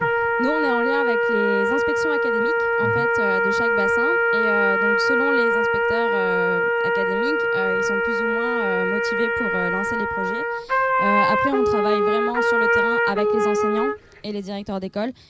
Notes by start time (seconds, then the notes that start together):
0.00 A#4
10.69 C5
11.52 G#4
12.35 A#4
13.15 G#4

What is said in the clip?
Nous, on est en lien avec les inspections académiques en mhm. fait euh, de chaque bassin et euh, donc selon les inspecteurs euh, académiques, ils sont plus ou moins motivés pour lancer les projets. après, on travaille vraiment sur le terrain avec les enseignants et les directeurs d'école